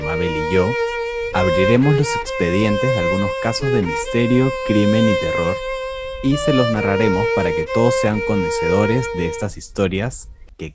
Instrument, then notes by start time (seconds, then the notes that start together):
violin
0.00 A#4
1.32 C5
1.82 G#4
2.02 A#4
2.25 C5
3.60 G#4
3.84 A#4
4.04 C5
6.31 D5
6.76 A#4
7.66 C5
8.13 A#4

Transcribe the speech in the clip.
Mabel y yo abriremos los expedientes de algunos casos de misterio, crimen y terror y se los narraremos para que todos sean conocedores de estas historias que